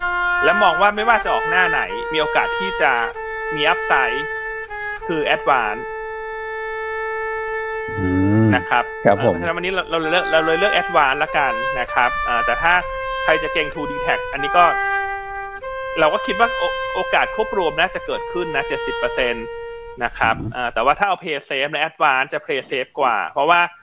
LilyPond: \new Staff \with { instrumentName = "oboe" } { \time 4/4 \tempo 4 = 96 f'4. g'8 a'4 ais'4~ | ais'4 a'2~ a'8 gis'8 | a'1~ | a'1 |
g'2 c''4 d''4~ | d''8 c''4. b'4 g'4~ | g'4 c''2.~ | c''4 ais'2. | }